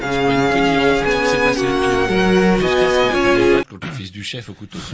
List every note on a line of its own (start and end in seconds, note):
0.00 0.50 C#3
0.00 2.07 C#4
0.00 1.56 G#4
0.00 1.04 F5
0.50 1.02 C#4
1.04 1.57 B3
1.04 1.55 G#5
1.55 2.08 A#3
1.55 2.08 F#4
1.55 2.59 F#5
2.07 2.61 F#3
2.07 3.11 F#4
2.07 2.60 A#4
2.61 3.12 B3
2.61 3.13 D#5
2.61 3.63 G#5
3.11 3.63 C#4
3.11 3.63 F4
3.11 3.36 C#5
3.36 3.62 G#4